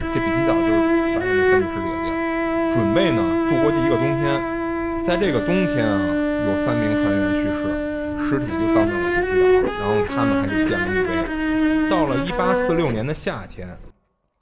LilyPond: \new Staff \with { instrumentName = "cello" } { \time 4/4 \tempo 4 = 149 e'2. fis'4 | e'1~ | e'1~ | e'4 d'2.~ |
d'1~ | d'4 e'4 f'4 fis'4 | gis'4 cis'4 dis'8 f'8 fis'8 e'8 | dis'2 cis'8 b4. | }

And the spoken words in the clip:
这比奇岛就是发现那三具尸体的地儿，准备呢度过第一个冬天。在这个冬天啊，有三名船员去世，尸体就葬在了比奇岛，然后他们还给建了墓碑。到了一八四六年的夏天，